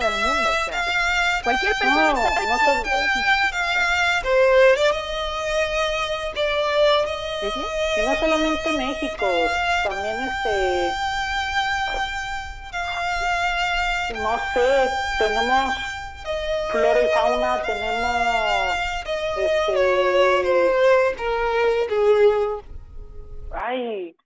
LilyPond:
\new Staff \with { instrumentName = "violin" } { \time 4/4 \tempo 4 = 85 e''4 f''4 g''4 a''4 | g''4 f''4 c''8. d''16 dis''4~ | dis''4 d''4 dis''2~ | dis''4 f''4 g''2~ |
g''2 f''2 | g''2. dis''4~ | dis''4 f''2 dis''4 | cis''4 c''4 ais'4 gis'4 | }